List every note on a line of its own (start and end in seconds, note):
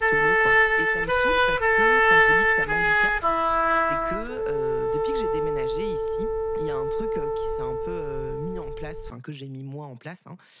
0.00 1.07 A4
1.07 1.60 B4
1.60 2.67 A4
2.67 3.20 G#4
3.21 4.28 E4
4.28 9.10 A4